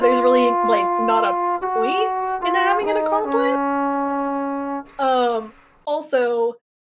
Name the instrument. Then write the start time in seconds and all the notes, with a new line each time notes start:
trombone
0.00 F4
1.61 F#4
2.41 F4
2.85 D#4
3.23 C#4